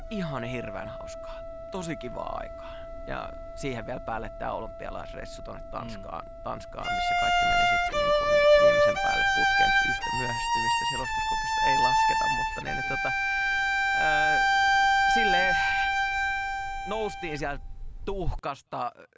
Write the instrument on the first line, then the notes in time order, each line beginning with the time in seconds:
violin
0.00 E5
6.83 F5
7.92 D5
8.95 G5
10.01 A#5
11.04 A5
12.66 G5